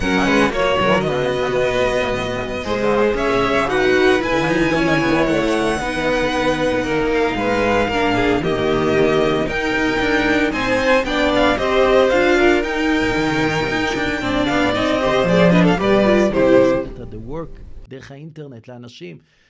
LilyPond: <<
  \new Staff \with { instrumentName = "violin" } { \time 4/4 \tempo 4 = 114 fis''4 cis''4 dis''2~ | dis''2 e''4 fis''4 | gis''2 fis''2~ | fis''4. f''2~ f''8 |
dis''2 g''2 | gis''4 g''8 f''8 dis''4 f''4 | g''2.~ g''8 f''8 | dis''4 d''8 dis''16 f''16 d''4 c''4 | }
  \new Staff \with { instrumentName = "violin" } { \time 4/4 ais'8 b'8 cis''8 ais'8 b'2~ | b'4 c''4 cis''4 b'4~ | b'4 cis''2 b'4~ | b'4 ais'4 b'4 ais'8 gis'8 |
g'2 ais'2 | c''4 d''4 c''4. ais'8~ | ais'2. d''4~ | d''8 c''4 b'16 a'16 b'4 g'4 | }
  \new Staff \with { instrumentName = "viola" } { \time 4/4 cis'4 fis'2.~ | fis'4 gis'2 fis'4 | e'2. dis'4~ | dis'2. d'4 |
ais2 dis'2~ | dis'4 d'4 g'4 f'4 | dis'2. d'4 | dis'8 g'8 gis'8 d'8 g'8 f'8 e'4 | }
  \new Staff \with { instrumentName = "cello" } { \time 4/4 fis8 gis8 ais8 fis8 b2~ | b4 gis4 cis'4 dis'4 | e'8 dis'8 cis'8 b8 a4 b4~ | b4 ais4 gis4 ais4 |
dis2 dis'4 d'4 | c'4 b4 c'4 d'4 | dis'4 dis4 dis'8 d'8 c'8 b8 | c'4 f4 g4 c4 | }
>>